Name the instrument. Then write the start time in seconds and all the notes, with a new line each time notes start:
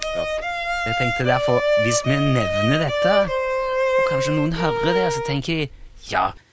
violin
0.00 D#5
0.41 F5
1.24 D5
2.03 D#5
2.88 D5
3.27 C5
4.55 A#4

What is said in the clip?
Ja. Jeg tenkte derfor, hvis vi nevner dette, og kanskje noen hører det, så tenker jeg ja,